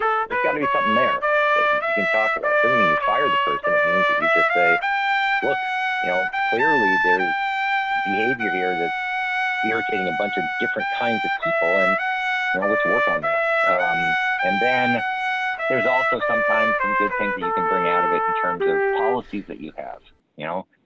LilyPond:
\new Staff \with { instrumentName = "trumpet" } { \time 4/4 \tempo 4 = 100 a'8 b'8 cis''4 d''4 e''4 | d''4 cis''4 d''4 e''8 f''8 | g''4 fis''4. g''8 a''4 | g''2 fis''2~ |
fis''2 g''4 e''4 | fis''4 d''4 e''4 fis''4 | g''4 fis''4 e''4 d''4 | c''8 b'8 a'2 g'4 | }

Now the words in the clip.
there's got to be something there that you, can talk about. It doesn't mean you fire the person. It means that you just say, look, you know, clearly there's behavior here that's irritating a bunch of different kinds of people, and you know, let's work on that. Um, and then there's also sometimes some good things that you can bring out of it in terms of policies that you have. You know,